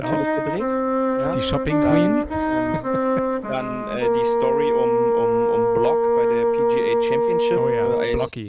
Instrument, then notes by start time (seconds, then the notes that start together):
bassoon
0.02 D#4
0.58 C4
1.68 D4
2.29 D#4
2.83 C4
3.42 G#3
3.99 A#3